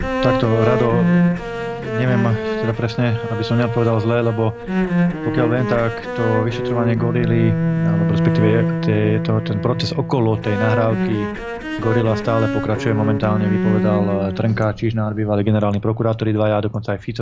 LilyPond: \new Staff \with { instrumentName = "cello" } { \time 4/4 \tempo 4 = 132 c'4 a4 f4 ais4 | a8 g8 a4 ais2~ | ais2~ ais16 fis8 f8 dis8.~ | dis16 gis8 ais8 b4 b,4 e8.~ |
e1~ | e2. b4 | fis8 gis8 ais8 dis'8 b8 gis8 cis'4 | cis4 fis2. | }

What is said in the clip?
takto rado, neviem teda presne, aby som neodpovedal zle, lebo pokiaľ viem, tak to vyšetrovanie gorily, alebo respektíve tie, to, ten proces okolo tej nahrávky Gorila stále pokračuje momentálne, vypovedal eh, Trnka, Čižnár, bývalý generálny prokurátori dvaja, dokonca aj Fico